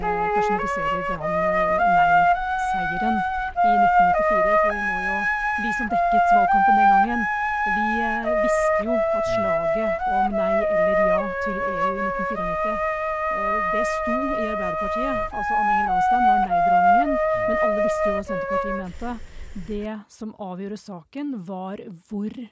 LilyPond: \new Staff \with { instrumentName = "flute" } { \time 4/4 \tempo 4 = 102 gis'4 cis''4 dis''4 f''4 | fis''2 f''4 dis''4 | gis''2 f''4 g''4 | gis''2 dis''4 e''4~ |
e''4 fis''8 e''8 dis''4 cis''4~ | cis''4 dis''2.~ | dis''2 gis''4 fis''4 | f''4 dis''2 cis''4 | }